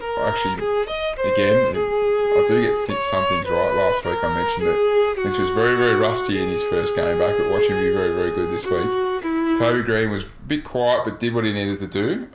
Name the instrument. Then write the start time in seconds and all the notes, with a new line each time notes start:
violin
0.00 A#4
0.59 G#4
0.87 D#5
1.16 C5
1.74 G#4
2.88 C#5
3.45 B4
4.03 A#4
4.60 G#4
5.17 F#4
6.33 G#4
8.64 F#4
9.23 E4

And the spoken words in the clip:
actually again I do get some things right. Last week I mentioned it. Lynch was very very rusty in his first game back, but watching him be very very good this week. Toby Greene was a bit quiet, but did what he needed to do.